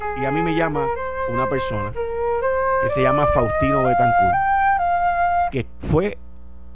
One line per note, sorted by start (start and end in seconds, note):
0.00 0.71 G#4
0.72 0.95 A#4
0.95 1.91 C5
1.94 2.41 A#4
2.41 2.88 C5
2.88 3.36 D5
3.36 3.84 D#5
3.84 4.32 F5
4.32 4.78 G5
4.78 5.50 F5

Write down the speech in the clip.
Y a mí me llama una persona que se llama Faustino Betancourt, que fue